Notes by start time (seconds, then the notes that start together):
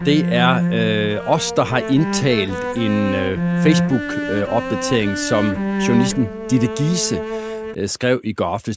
0.00 F3
1.09 A#3
1.69 A3
1.96 G3
2.24 A3
2.48 B3
2.76 C4
3.35 F3
3.89 D4
4.45 C4
5.02 D4
5.55 G3
6.12 A3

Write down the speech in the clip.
Det er øh, os, der har indtalt en øh, Facebook-opdatering, øh, som journalisten Ditte Giese Øh, skrev i går aftes.